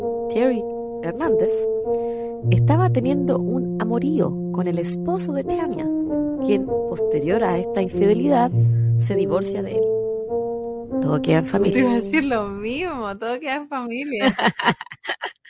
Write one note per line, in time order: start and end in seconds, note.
0.00 1.21 A#3
1.24 1.84 A3
1.84 2.42 A#3
2.42 3.01 A#2
3.01 5.44 F3
5.47 5.75 F4
5.75 6.06 D#4
6.09 6.37 D4
6.37 6.67 C4
6.67 6.96 A#3
6.96 7.27 A3
7.29 7.90 A#3
7.93 8.51 F3
8.51 9.10 A#2
9.10 9.71 G3
9.71 10.28 A3
10.28 10.89 A#3
10.90 11.51 C4
11.54 12.15 G3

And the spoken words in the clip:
Terry Hernández, estaba teniendo un amorío con el esposo de Tanya, quien, posterior a esta infidelidad, se divorcia de él. Todo queda en Te familia. iba a decir lo mismo, todo queda en familia.